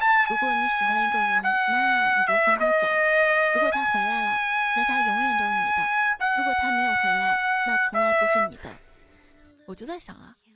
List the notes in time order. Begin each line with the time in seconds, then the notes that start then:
0.00 A5
0.26 G#5
1.43 F#5
2.27 E5
2.59 D#5
3.72 G#5
6.19 F#5
7.93 E5